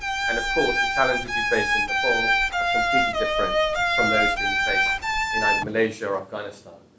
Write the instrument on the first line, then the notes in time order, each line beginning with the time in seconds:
violin
0.00 G5
1.28 G#5
1.87 G5
2.52 F5
3.13 D#5
3.75 F5
4.36 G5
5.02 A5